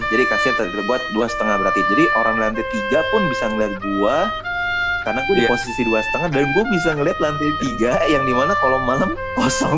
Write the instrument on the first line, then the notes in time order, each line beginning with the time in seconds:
oboe
0.00 D5
0.61 D#5
1.27 D5
2.53 C5
3.80 D#5
4.43 F5
5.05 G5
5.66 A5
6.32 G5
6.64 F5
6.96 D#5
7.91 D5
9.16 C5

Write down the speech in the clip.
jadi kasir gua dua setengah berarti. Jadi orang lantai tiga pun bisa ngeliat gua karena gue di Iya. posisi dua setengah dan gue bisa ngeliat lantai tiga yang di mana kalau malam kosong